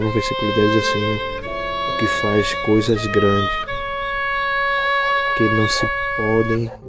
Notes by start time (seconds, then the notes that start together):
0.00 C5
1.42 C#5
2.95 D#5
3.66 C#5